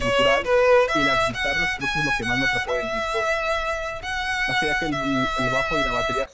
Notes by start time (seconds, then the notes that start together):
0.00 C#5
0.44 B4
0.87 E5
1.34 F#5
1.81 G#5
2.22 F#5
2.68 E5
4.02 F#5
4.91 E5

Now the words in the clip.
gutural y las guitarras creo que es lo que más me atrapó del disco. Más que ya que el, bajo y la batería